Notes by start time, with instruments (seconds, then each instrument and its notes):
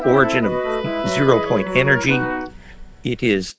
0.00 bassoon C4, clarinet E4, oboe G4, flute E5
0.21 oboe A4
0.40 bassoon B3, clarinet F#4, oboe B4, flute D#5
0.63 bassoon A3
0.82 bassoon G#3, clarinet E4, flute E5
1.03 bassoon F#3, clarinet F#4
1.22 bassoon E3, clarinet G#4, flute D#5
1.44 flute C#5
1.63 bassoon F#3, clarinet F#4
1.85 oboe A#4
1.98 clarinet E4
2.05 bassoon B2, clarinet D#4, oboe F#4, flute B4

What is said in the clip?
origin of zero point energy. It is